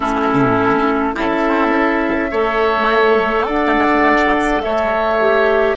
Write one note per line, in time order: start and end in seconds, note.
0.00 1.15 A3
0.00 1.14 C#4
0.00 1.13 E4
0.00 1.15 A4
1.14 2.32 C#4
1.14 2.29 E4
1.14 2.31 A4
1.14 3.46 E5
2.31 3.46 A3
2.31 5.19 A4
2.31 3.46 C#5
3.46 4.62 D4
3.46 4.61 D5
3.46 4.61 F#5
4.61 5.75 A3
4.61 5.75 C#5
4.61 5.75 E5
5.20 5.75 G4